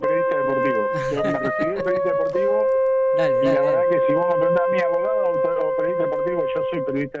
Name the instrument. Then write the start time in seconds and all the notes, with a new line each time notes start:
horn
0.01 C5
1.16 D#5
1.76 C#5
2.32 C5